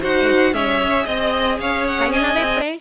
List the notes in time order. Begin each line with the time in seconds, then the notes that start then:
0.00 D#4 F#4 C5 F#5
0.53 C#4 G#4 C#5 E5
1.04 C4 D#5
1.58 C#4 C#5 F5
1.87 F#5
2.11 D#5 G#5
2.39 C4